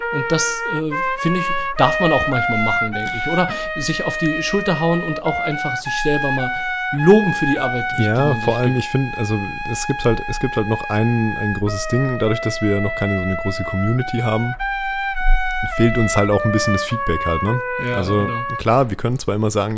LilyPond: \new Staff \with { instrumentName = "trumpet" } { \time 4/4 \tempo 4 = 103 ais'4. c''8 cis''4 dis''4 | f''4 fis''4 dis''2~ | dis''4 f''8 fis''8 gis''4 fis''4 | gis''4 fis''4 gis''2~ |
gis''1 | dis''4 e''2. | fis''4 g''4 fis''4 e''4 | d''4 cis''4 b'4 cis''4 | }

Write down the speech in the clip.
Und das, äh, finde ich, darf man auch manchmal machen, denke ich. Oder sich auf die Schulter hauen und auch einfach sich selber mal loben für die Arbeit, die Ja, vor allem, gibt. ich finde, also es gibt halt, es gibt halt noch ein, ein großes Ding, dadurch, dass wir noch keine so eine große Community haben, fehlt uns halt auch ein bisschen das Feedback halt, ne? Ja, also genau. klar, wir können zwar immer sagen,